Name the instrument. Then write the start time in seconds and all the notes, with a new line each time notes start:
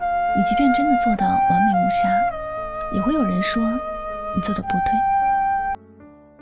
flute
0.00 F5
1.17 G5
1.73 F5
2.30 D#5
4.62 G5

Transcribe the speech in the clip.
你即便真的做到完美无瑕，也会有人说你做的不对。